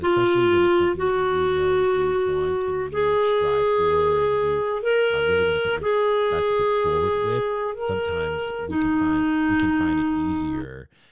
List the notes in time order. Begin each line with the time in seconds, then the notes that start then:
0.01 F4
0.96 F#4
2.92 G#4
4.82 A#4
5.81 G#4
7.74 A#4
8.69 D#4